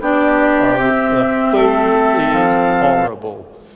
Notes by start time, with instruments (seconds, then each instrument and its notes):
0.00 bassoon B3, clarinet D4, oboe G4, flute D5
0.77 bassoon C4, clarinet C4, flute E5
1.55 bassoon A3, oboe A4
2.32 bassoon F3, flute F5